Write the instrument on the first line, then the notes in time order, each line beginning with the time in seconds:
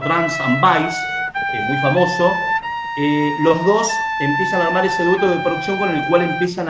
trumpet
0.00 E5
0.65 F#5
1.33 G5
1.96 A5
2.62 A#5
3.88 A5
5.17 G5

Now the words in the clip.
Trans and Vice, eh, muy famoso, eh, los dos empiezan a armar ese dueto de producción con el cual empiezan